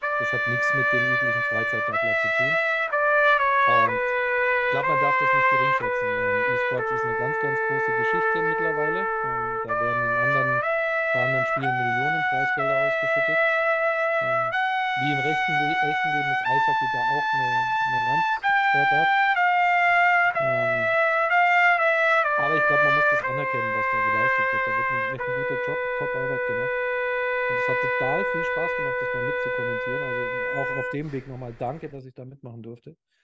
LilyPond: \new Staff \with { instrumentName = "trumpet" } { \time 4/4 \tempo 4 = 62 d''2 e''4 d''8 cis''8 | b'4 c''4 b'4 a'4~ | a'2 d''4 e''4 | fis''4 e''2 fis''4~ |
fis''4 a''2 g''4 | f''4 e''4 f''8 e''8 d''4 | c''2 b'2~ | b'1 | }